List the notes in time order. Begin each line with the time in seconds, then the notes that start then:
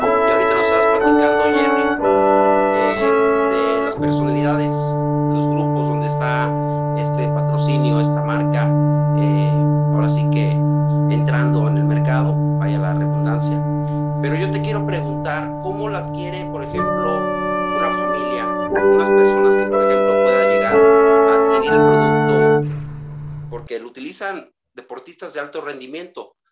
0.00 C#4 E4 A4 E5
1.00 D4 F#5
1.51 C#4
1.98 G3 D4 B4 E5
2.95 A3 C#4 A4
3.96 D3 D4 F#5
16.72 F#3 D5
18.71 G3 G4 B4
19.69 B4 E5
20.69 A3 C#4 A4
21.65 D3 A3 F#5